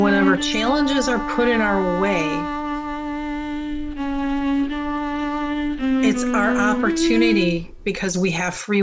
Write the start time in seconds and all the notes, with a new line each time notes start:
0.00 C#4
0.36 D4
3.96 C#4
4.69 D4
5.78 C4
6.14 B3
6.84 E4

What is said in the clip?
whenever challenges are put in our way, it's our opportunity because we have free